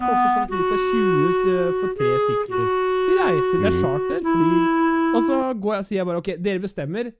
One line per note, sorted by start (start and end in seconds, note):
0.00 0.47 B3
0.48 1.95 F#4
1.95 2.45 G#4
2.48 4.21 F#4
4.21 5.43 E4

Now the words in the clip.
Koster sånn ca. 20 eh, for tre stykker. Vi reiser. Det er Mhm. charter, fly Og så går jeg og sier jeg bare ok, dere bestemmer.